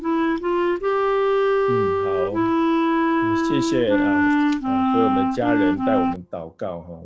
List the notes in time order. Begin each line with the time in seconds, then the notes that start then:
0.00 E4
0.40 F4
0.80 G4
2.31 E4
3.85 D4
4.60 C4
5.41 D4
5.76 C4